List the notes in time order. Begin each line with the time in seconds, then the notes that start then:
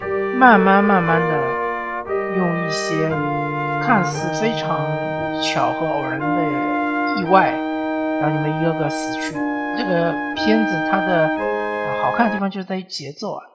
0.00 G3 G4 A#4 D5
0.50 A3
1.05 A#3 F4
2.05 G3 G4 D#5
3.09 D3 F4 F5
4.14 D#3 D#4 G5
5.19 D#4
6.18 D4 F4 F5
7.23 D#4 G5
9.31 D4 F4 G#5
10.34 D#4 G5
11.36 G#3 C5 G#5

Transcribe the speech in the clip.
慢慢慢慢的用一些看似非常巧合、偶然的意外，让你们一个个死去。这个片子它的啊好看的地方就在于节奏啊。